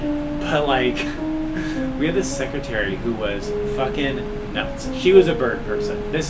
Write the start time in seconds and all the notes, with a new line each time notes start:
0.00 D4
1.17 D#4
1.74 C4
2.28 C#4
2.85 F#3
3.40 G#3
4.54 C#4
4.84 C4
5.11 A#3
5.64 G#3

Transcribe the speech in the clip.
But like, we had this secretary who was fucking nuts. She was a bird person. This